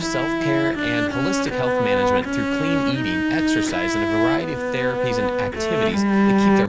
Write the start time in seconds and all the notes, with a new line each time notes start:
0.00 E4
0.75 D4
1.10 C#4
1.49 B3
2.24 C#4
2.94 D#4
3.71 E4
4.40 B3
5.55 A3
5.93 G3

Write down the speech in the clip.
self care and holistic health management through clean eating, exercise, and a variety of therapies and activities that keep their